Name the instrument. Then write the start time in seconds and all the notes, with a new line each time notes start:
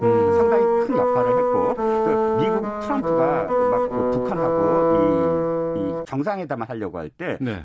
bassoon
0.00 A#3
0.89 B3
1.76 A3
2.61 G#3
3.01 E3
3.47 B3
3.88 B2
4.33 E3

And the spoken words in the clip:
음. 상당히 큰 역할을 했고 또 미국 트럼프가 막 그 북한하고 이 이 정상회담을 하려고 할때 네.